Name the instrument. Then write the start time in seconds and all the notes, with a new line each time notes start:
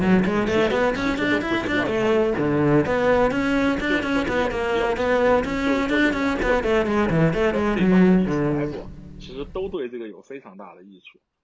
cello
0.00 F#3
0.25 G#3
0.47 A3
0.70 B3
0.95 C#4
1.17 D4
1.41 E4
1.66 D4
1.86 A3
2.38 D3
2.85 B3
3.30 C#4
3.80 D4
4.02 C#4
4.27 B3
4.51 A#3
4.96 B3
5.44 C#4
5.89 D4
6.13 C#4
6.42 B3
6.63 A3
6.85 G#3
7.10 E3
7.33 A3
7.54 G#3
7.79 F#3
8.25 D3